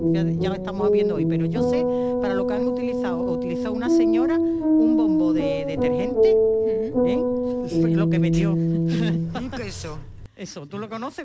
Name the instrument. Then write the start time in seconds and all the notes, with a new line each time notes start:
tuba
0.00 E3
0.39 F#3
0.78 G#3
1.15 E3
1.55 B3
3.85 E4
4.60 D#4
5.38 C#4
5.77 B3
6.14 A3
6.94 B3
7.71 E3